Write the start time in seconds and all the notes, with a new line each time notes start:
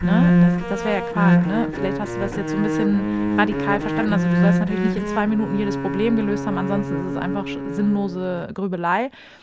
0.01 F3
0.59 A#3
1.14 F3
1.44 D#3
1.76 C#3
2.03 A#2
2.35 D#3
2.92 G#2
3.50 C#3
3.79 D#3
4.09 F3
4.67 F#3
4.98 G#3
5.25 C#3